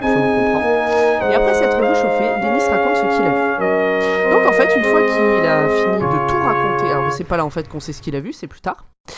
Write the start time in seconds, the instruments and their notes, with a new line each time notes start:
0.00 tuba C4, trombone D#4, horn G#4, trumpet G#5
0.60 tuba A#3, horn A#4
1.19 tuba G#3, horn C5, trumpet F#5
1.81 trumpet F5
2.40 trombone C#4, tuba C#4, horn G#4
3.57 tuba F#3, horn A#4, trumpet D#5
4.20 trombone C4
4.50 trombone A#3
4.79 tuba G#3, trombone C4, horn G#4
5.99 tuba C#3, trombone F4, trumpet C#5